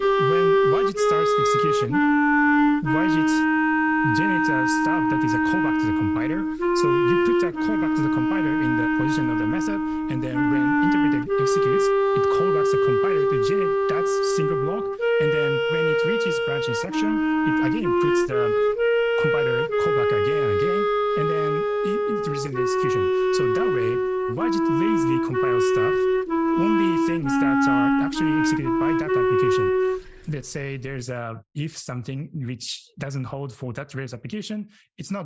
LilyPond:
\new Staff \with { instrumentName = "clarinet" } { \time 4/4 \tempo 4 = 64 g'4 gis'4 d'4 dis'4~ | dis'2. f'4 | dis'2. d'4 | g'1 |
ais'2 dis'4 f'8 gis'8 | ais'4 gis'2. | fis'2 e'4 fis'4 | e'4 cis'4 dis'8 e'8 fis'4 | }